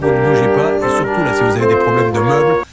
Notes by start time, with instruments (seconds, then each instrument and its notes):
0.01 tuba G3, trombone A#3, horn D4, trumpet G4
0.80 trombone C4, trumpet A4
1.04 trombone D4, horn G4, trumpet A#4
1.58 tuba A3, trombone C4, horn F4, trumpet C5
2.12 trombone A#3, tuba A#3, trumpet C#5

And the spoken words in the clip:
Vous ne bougez pas. Et surtout, là, si vous avez des problèmes de meubles,